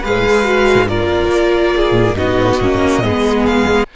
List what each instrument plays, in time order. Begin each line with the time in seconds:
0.00 cello G#3, viola G#4, violin B4 F5
0.44 viola F#4
0.88 cello A#3, viola F4, violin A#4 D5
1.75 violin G#4
2.14 cello B3, viola D#4, violin F#4 D#5
2.60 cello A#3, viola C#4
3.02 cello G#3, viola B3, violin G#4
3.46 violin F5